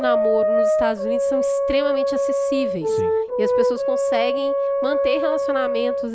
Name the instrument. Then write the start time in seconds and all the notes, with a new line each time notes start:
horn
0.00 D#5
0.96 C#5
2.80 A4
3.28 B4
3.75 C#5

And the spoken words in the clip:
namoro nos Estados Unidos são extremamente acessíveis. Sim. E as pessoas conseguem manter relacionamentos